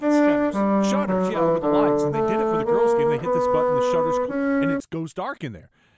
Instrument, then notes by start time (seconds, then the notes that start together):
bassoon
0.01 D4
0.52 G3
1.06 F#3
1.32 E3
1.60 D3
2.11 A3
2.64 A#3
3.23 B3
4.27 C#4